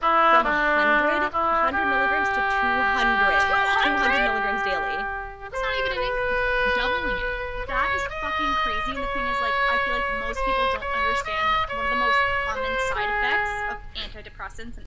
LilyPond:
\new Staff \with { instrumentName = "oboe" } { \time 4/4 \tempo 4 = 139 e'4 d'2 e'4 | g'1~ | g'1~ | g'8. c''4 b'2~ b'16~ |
b'4.~ b'16 cis''4 dis''4~ dis''16~ | dis''8. cis''2.~ cis''16 | c''4 cis''4 dis''4 cis''4~ | cis''4 c''4 gis'2 | }